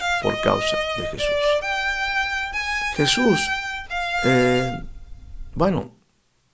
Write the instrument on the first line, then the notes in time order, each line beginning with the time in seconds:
violin
0.00 F5
0.22 D#5
1.18 D5
1.61 G5
2.53 G#5
2.95 G5
3.89 F5